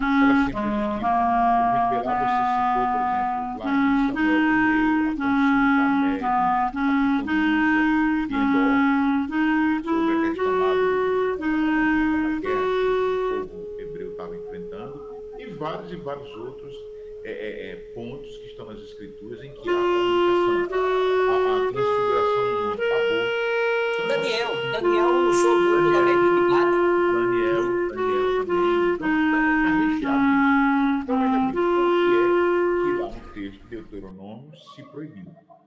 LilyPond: \new Staff \with { instrumentName = "clarinet" } { \time 4/4 \tempo 4 = 58 cis'8 gis8 ais4 b4. cis'8 | dis'4 cis'4 b8 cis'8 dis'4 | cis'4 dis'8 e'8 fis'4 dis'4 | fis'4 gis'2.~ |
gis'2. f'4 | fis'4 gis'4 ais'2 | f'2. fis'8 f'8 | dis'4 cis'4 c'8 f'4. | }